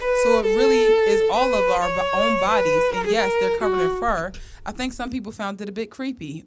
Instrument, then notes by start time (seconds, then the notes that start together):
violin
0.00 B4
0.42 A4
1.34 B4
1.81 C#5
2.48 B4
2.92 A#4
3.04 G#4
3.15 A#4
3.60 F#4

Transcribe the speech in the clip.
So it really is all of our own bodies. And yes, they're covered in fur. I think some people found it a bit creepy.